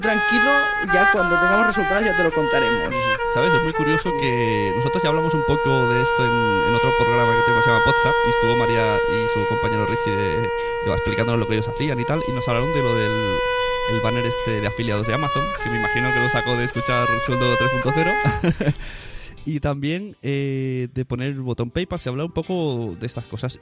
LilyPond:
\new Staff \with { instrumentName = "oboe" } { \time 4/4 \tempo 4 = 104 gis'4. g'8 f'4 g'8 gis'8 | ais'4 c''8 ais'4 a'8 ais'4~ | ais'1~ | ais'1~ |
ais'1~ | ais'4 b'2.~ | b'2 cis''4 gis'4~ | gis'4 cis''4 c''4 gis'4 | }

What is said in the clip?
tranquilo, ya cuando tengamos resultados ya te lo contaremos. ¿Sabes? Es muy curioso que nosotros ya hablamos un poco de esto en, en otro programa que tengo se llama WhatsApp y estuvo María y su compañero Richie de, explicándonos lo que ellos hacían y tal y nos hablaron de lo del el banner este de afiliados de Amazon que me imagino que lo sacó de escuchar sueldo 3.0 y también eh, de poner el botón PayPal se habla un poco de estas cosas.